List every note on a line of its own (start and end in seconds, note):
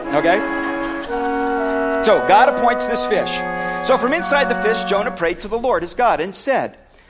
0.00 1.05 C#4
0.00 1.03 E4
0.00 1.06 G#4
0.00 1.08 C#5
1.06 2.07 A#3
1.06 2.09 C#4
1.06 3.12 F#4
1.06 1.58 F#5
1.58 2.09 E5
2.07 3.11 B3
2.07 4.16 B3
2.07 3.14 D#5
3.12 4.17 F3
3.12 4.15 G#4
3.12 5.21 C#5
4.16 5.20 F#3
4.16 5.20 A#3
4.16 5.20 F#4